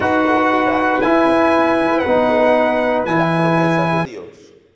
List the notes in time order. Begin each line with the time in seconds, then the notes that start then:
0.00 D#4 F#4 B4 F#5
1.01 E4 G#5
1.99 F#5
2.06 B3 D#4
3.05 E3 E4 G#5